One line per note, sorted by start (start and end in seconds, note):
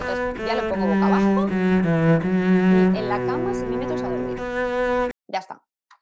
0.00 0.35 B3
0.37 0.74 A3
0.74 1.47 G3
1.50 1.84 F#3
1.84 2.20 E3
2.23 2.94 F#3
2.94 4.37 B2
4.37 5.10 B3